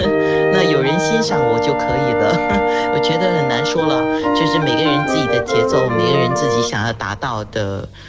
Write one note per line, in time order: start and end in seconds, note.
0.00 1.27 D#3
0.00 0.84 A#3
0.00 0.85 G4
0.00 0.81 D#5
0.81 1.27 D#4
0.81 5.05 A#4
0.81 1.23 G5
1.27 3.78 A#3
1.27 3.79 D4
1.27 3.77 F5
3.77 4.19 D#4
3.77 4.21 D#4
3.77 4.19 G5
4.22 4.63 D4
4.22 4.64 F4
4.22 4.60 A#5
4.60 4.82 D#4
4.60 4.84 D#4
4.60 5.44 G5
4.82 5.03 D4
4.82 5.05 F4
5.05 5.26 C4
5.05 5.46 G4
5.05 5.26 D#5
5.26 5.47 A#3
5.26 5.48 D5
5.46 5.69 A3
5.46 5.87 C4
5.46 5.69 C5
5.46 5.67 F5
5.69 5.91 G3
5.69 5.90 A#4
5.69 5.89 D#5
5.87 6.33 F3
5.87 6.71 F4
5.87 6.31 A4
5.87 6.10 D5
6.12 6.29 D#5
6.29 6.75 A#3
6.29 6.73 A#4
6.29 6.71 D5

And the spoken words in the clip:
那有人欣赏我就可以了。我觉得很难说了，就是每个人自己的节奏，每个人自己想要达到的